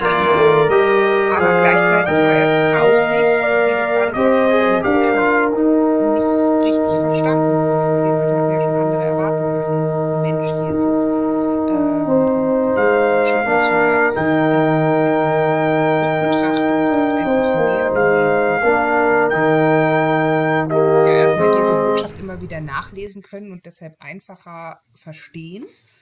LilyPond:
<<
  \new Staff \with { instrumentName = "trumpet" } { \time 4/4 \tempo 4 = 87 d''4 dis''4 f''4 g''4 | f''2 dis''4 f''4 | g''1~ | g''1~ |
g''2~ g''8 f''4.~ | f''8 g''2.~ g''8~ | g''2 f''2 | g''2 dis''2 | }
  \new Staff \with { instrumentName = "horn" } { \time 4/4 ais'2 c''8 d''8 dis''4~ | dis''4 d''4 c''4 ais'4~ | ais'1~ | ais'1~ |
ais'4. c''2 ais'8~ | ais'1~ | ais'4 c''2 ais'4~ | ais'2 g'4 gis'4 | }
  \new Staff \with { instrumentName = "trombone" } { \time 4/4 f'4 g'4 gis'4 ais'4~ | ais'2 g'8 gis'8 g'8 f'8 | dis'1~ | dis'1~ |
dis'2.~ dis'8 d'8~ | d'8 dis'2.~ dis'8~ | dis'2. d'4 | dis'2 ais4 c'4 | }
  \new Staff \with { instrumentName = "tuba" } { \time 4/4 ais8 a8 g4 f4 dis4 | ais2 c'4 d'4 | dis'2 dis2~ | dis2.~ dis8 dis'8~ |
dis'4 d'8 c'4 gis4 ais8~ | ais8 dis2. dis'8~ | dis'8 d'8 c'8 ais8 gis4 ais4 | dis2. gis4 | }
>>